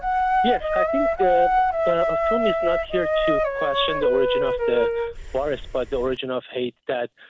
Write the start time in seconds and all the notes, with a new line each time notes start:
0.00 F#5
0.60 D#5
0.86 E5
1.16 F#5
1.71 E5
2.89 D#5
3.44 C#5
4.01 B4
4.57 A#4